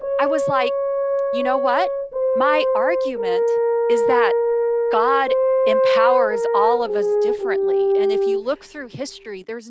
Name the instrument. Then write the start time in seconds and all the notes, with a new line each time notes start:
horn
0.00 C#5
2.12 C5
3.15 A#4
5.25 C5
6.30 A#4
6.85 G#4
7.39 G4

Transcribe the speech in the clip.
I was like, you know what? My argument is that God empowers all of us differently. And if you look through history, there's